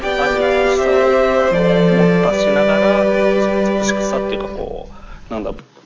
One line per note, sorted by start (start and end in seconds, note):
0.00 0.78 B3
0.00 1.52 G4
0.00 0.78 D5
0.00 0.39 G5
0.41 0.77 F5
0.77 1.50 C4
0.77 2.30 C5
0.77 1.52 E5
1.50 2.26 F3
1.50 2.30 A4
1.50 4.56 D5
2.27 4.55 G3
2.27 4.59 G4
2.27 4.58 B4